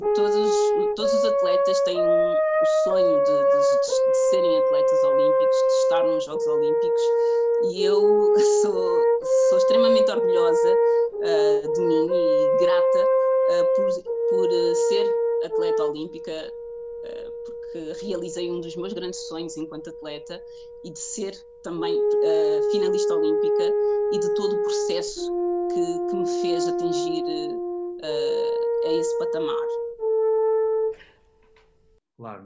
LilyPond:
\new Staff \with { instrumentName = "horn" } { \time 4/4 \tempo 4 = 62 gis'4 cis''4 dis''4 cis''4 | c''2~ c''8 ais'4. | gis'4 ais'8 c''4 ais'4 gis'8 | ais'8 c''2 ais'4. |
a'8 ais'2.~ ais'8~ | ais'2~ ais'8 gis'4.~ | gis'2 f'2~ | f'4 ais'2 a'4 | }